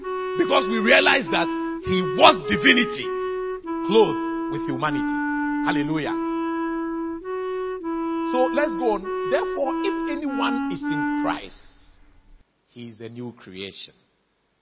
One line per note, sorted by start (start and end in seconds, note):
0.00 1.20 F#4
1.23 1.81 E4
1.81 2.40 F#4
2.40 2.98 G#4
2.98 3.58 F#4
3.63 4.83 E4
4.83 6.01 D4
6.01 7.21 E4
7.21 7.80 F#4
7.80 9.00 E4
9.00 9.60 F#4
9.61 10.21 E4
10.21 10.78 C#4
10.78 11.38 D4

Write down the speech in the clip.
Because we realize that he was divinity clothed with humanity. Hallelujah. So let's go on. Therefore, if anyone is in Christ, he is a new creation.